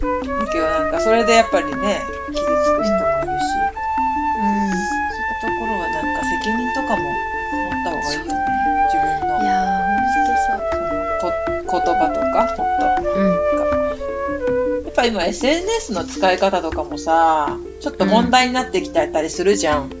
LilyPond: \new Staff \with { instrumentName = "flute" } { \time 4/4 \tempo 4 = 129 b'8 cis''8 dis''4 e''8 dis''8 cis''4~ | cis''4 d''4 e''4 fis''8 g''8 | a''2 gis''4 a''4~ | a''1~ |
a''4.~ a''16 g''2 fis''16~ | fis''8. g''2 e''4~ e''16~ | e''4 fis''4 e''4 fis''4 | d''2 cis''4 b'4 | }